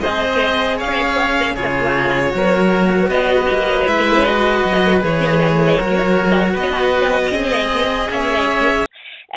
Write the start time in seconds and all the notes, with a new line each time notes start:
0.00 C4 G#4 C5 D#5
0.77 C#4 C#5 F5
1.55 C#3 F4 G#4 C#5
2.31 F#3 F#4 A#4
3.07 B3 B4 D#5
3.51 A#3
3.84 G#3 E4 E5
4.24 F#4 D#5
4.64 F#3
5.00 E3 G#4 C#5
5.77 F#3 F#4 A#4
6.53 B3 B4 D#5
7.31 C4 G#4 D#5
8.09 C#4 C#5 E5